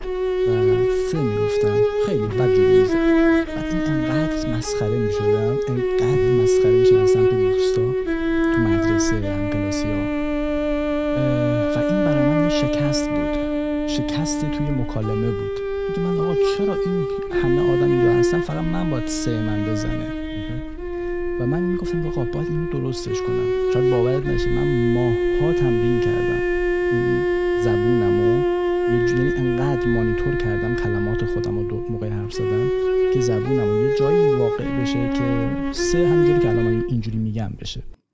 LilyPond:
\new Staff \with { instrumentName = "viola" } { \time 4/4 \tempo 4 = 52 fis'4 gis'4 fis'8 e'8 dis'4 | gis'4 fis'2 e'4 | d'1~ | d'4 g'2 f'4 |
dis'2 f'2 | fis'4 f'2.~ | f'1 | fis'4 gis'4 cis'4 f'4 | }